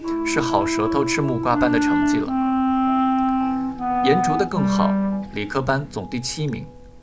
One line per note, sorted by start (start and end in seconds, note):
0.00 1.50 E4
1.50 2.24 D4
2.24 3.74 C4
3.75 4.49 B3
4.49 5.24 G3